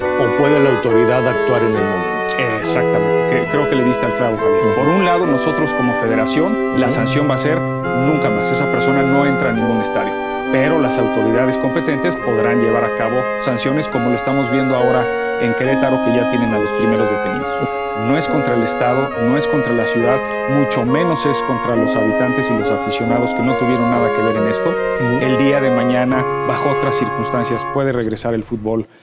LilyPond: <<
  \new Staff \with { instrumentName = "trumpet" } { \time 4/4 \tempo 4 = 69 b'4 cis''4 dis''4 e''4~ | e''4 c''4 d''4 e''4~ | e''4 f''2 g''4~ | g''4 dis''2. |
f''4 fis''4 gis''4. fis''8 | f''2 dis''2 | cis''4 dis''4 f''2 | dis''2 cis''2 | }
  \new Staff \with { instrumentName = "violin" } { \time 4/4 fis'8 gis'8 a'2 gis'4 | b'4 a'4 g'2~ | g'4 gis'2 g'4~ | g'2 c''2 |
cis''2 dis''4 c''4 | cis''2. c''4 | ais'4 gis'2 cis''4~ | cis''8 c''16 ais'16 c''4 gis'2 | }
  \new Staff \with { instrumentName = "trombone" } { \time 4/4 d'4 e'4 fis'4 b4 | e'4. f'8 e'8 d'8 c'4~ | c'2. d'4 | dis'2 gis'2~ |
gis'4 ais'4 dis'4 gis'4~ | gis'2 ais'4 gis'4 | f'4 dis'4 cis'8 dis'8 f'4 | ais'4 gis'8 fis'8 f'2 | }
  \new Staff \with { instrumentName = "tuba" } { \time 4/4 b4 a8 gis8 fis4 e4 | gis4 a4 b4 c'4 | c4 f2 b4 | c'2 gis2 |
cis'4 ais4 c'4 gis4 | cis'4 b4 ais4 gis4 | ais4 c'4 cis'8 c'8 ais8 gis8 | fis4 gis4 cis2 | }
>>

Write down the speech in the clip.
¿O puede la autoridad actuar en el momento? Exactamente, que- creo que le diste al clavo, Javier. Por un lado, nosotros como federación, la sanción va a ser nunca más. Esa persona no entra a ningún estadio. Pero las autoridades competentes podrán llevar a cabo sanciones como lo estamos viendo ahora en Querétaro, que ya tienen a los primeros detenidos. No es contra el Estado, no es contra la ciudad, mucho menos es contra los habitantes y los aficionados que no tuvieron nada que ver en esto. El día de mañana, bajo otras circunstancias, puede regresar el fútbol